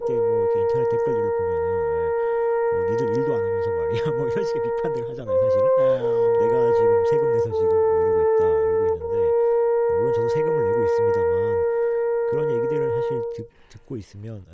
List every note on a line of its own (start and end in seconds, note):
0.00 5.25 A#4
5.25 6.00 C5
6.00 7.49 A#4
7.49 8.99 A4
9.00 13.50 A#4